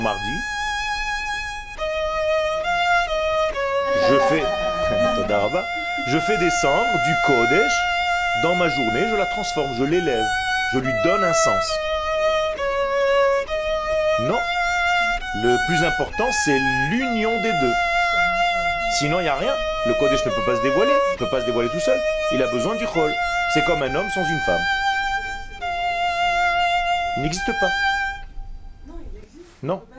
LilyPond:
\new Staff \with { instrumentName = "violin" } { \time 4/4 \tempo 4 = 68 gis''2 dis''4 f''8 dis''8 | cis''4 dis''4 f''2~ | f''2.~ f''16 fis''8.~ | fis''16 e''4 dis''4 cis''4 dis''8.~ |
dis''16 f''4 fis''4 gis''4 f''8.~ | f''2 dis''4 cis''4 | dis''2 f''4 g''4~ | g''4 f''2 g''4 | }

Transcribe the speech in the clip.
mardi? Je fais, je fais descendre du Kodesh dans ma journée, je la transforme, je l'élève, je lui donne un sens. Non. Le plus important, c'est l'union des deux. Sinon, il n'y a rien. Le Kodesh ne peut pas se dévoiler. Il ne peut pas se dévoiler tout seul. Il a besoin du Chol. C'est comme un homme sans une femme. Il n'existe pas. Non,